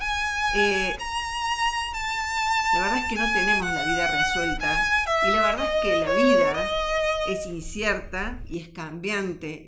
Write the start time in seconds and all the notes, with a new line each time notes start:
0.00 G#5
0.99 A#5
1.93 A5
3.15 G#5
3.62 F#5
4.60 G#5
5.06 E5
5.57 D#5
6.06 C#5
6.53 D#5